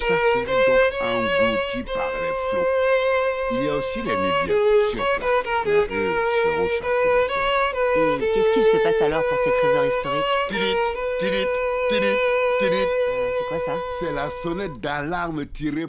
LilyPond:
\new Staff \with { instrumentName = "violin" } { \time 4/4 \tempo 4 = 130 ais'4 c''4 cis''2 | c''1~ | c''8. cis''4 gis'4 cis''8 b'8 ais'16~ | ais'16 gis'8 ais'2 b'4 cis''16~ |
cis''8. b'4 a'2 b'16~ | b'4.~ b'16 cis''4 ais'4 b'16~ | b'1~ | b'1 | }